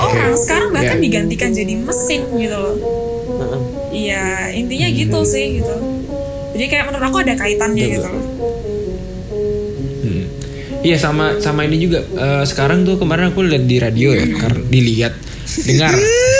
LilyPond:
\new Staff \with { instrumentName = "tuba" } { \time 4/4 \tempo 4 = 129 b8 ais8 gis8 fis8 e4 fis4 | b4 ais8 gis8 ais4 b4 | cis'4 fis2 gis4 | ais8 c'8 cis'2 c'4 |
gis4 cis'8 c'8 ais8 gis8 fis4 | gis4 cis2 cis'4 | gis4 cis4 fis4 gis4 | cis4 fis4 dis4 b,4 | }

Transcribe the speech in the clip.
orang sekarang bahkan Ya. digantikan jadi mesin gitu loh Heeh. Iya, intinya Hmm. gitu sih gitu. Jadi kayak menurut aku ada kaitannya Betul, gitu loh. Hmm. Iya sama sama ini juga Eh, sekarang tuh kemarin aku lihat di radio ya, karena dilihat dengar